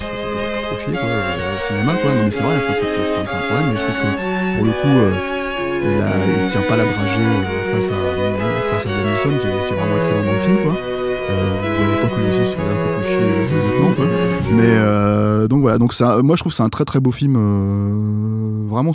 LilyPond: <<
  \new Staff \with { instrumentName = "violin" } { \time 4/4 \tempo 4 = 129 dis''2 f''4 fis''4~ | fis''4 f''4 dis''4 f''4 | fis''4 a''4 gis''2~ | gis''4 fis''2.~ |
fis''4 dis''4 e''4 fis''8 e''8 | dis''4 cis''2 dis''4~ | dis''4 e''4 dis''4 cis''4~ | cis''4 b'4 cis''4 ais'4 | }
  \new Staff \with { instrumentName = "violin" } { \time 4/4 c''2 cis''2 | c''4 gis'2 cis''4~ | cis''2 d''4 cis''4~ | cis''8 b'8 ais'4 b'4 cis''8 b'8 |
ais'4 b'2 cis''4 | b'2 ais'4 b'4~ | b'1 | ais'4 fis'4 gis'4 fis'4 | }
  \new Staff \with { instrumentName = "viola" } { \time 4/4 gis'2. ais'4 | dis'4 cis'4 dis'4 gis'4 | cis'4 fis'2. | f'4 cis'4 dis'4 cis'4 |
fis'2 gis'4 fis'4~ | fis'4 gis'4 fis'2~ | fis'4 e'4 fis'4 gis'4 | fis'8 e'8 dis'4 cis'2 | }
  \new Staff \with { instrumentName = "cello" } { \time 4/4 gis2 cis'8 c'8 ais4 | gis4 cis'4 c'4 cis'4 | a8 gis8 fis4 b4 cis'4 | cis4 fis4 b4 ais4 |
gis8 fis8 b4 ais8 gis8 ais4 | b4 e4 fis4 b,4 | ais4 gis4 fis4 e4 | fis4 b,4 f4 fis4 | }
>>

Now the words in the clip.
se faisait déjà plus trop chier quoi, euh, au cinéma. Quoi. Non, mais c'est vrai, enfin, c'est un peu un problème. Mais je trouve que pour le coup, il, a, il tient pas la dragée euh, face, à, face à Liam Neeson, qui est, qui est vraiment excellent dans le film. Quoi. Où à l'époque, lui aussi, se faisait un peu plus chier déjà que maintenant. Quoi. Mais donc voilà, donc ça, moi je trouve que c'est un très très beau film, vraiment